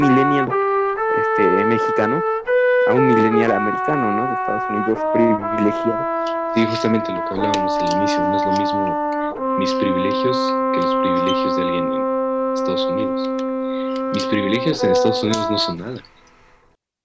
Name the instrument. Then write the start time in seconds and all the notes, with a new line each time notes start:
trombone
0.00 F#4
0.50 G4
0.97 A4
2.46 B4
2.95 A4
3.31 G#4
3.46 F#4
4.94 D#4
5.40 E4
7.39 D4
9.36 C4
14.76 B3
15.26 E4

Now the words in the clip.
millennial este, mexicano a un millennial americano, ¿no? De Estados Unidos privilegiado. Sí, justamente lo que hablábamos al inicio. No es lo mismo mis privilegios que los privilegios de alguien en Estados Unidos. Mis privilegios en Estados Unidos no son nada.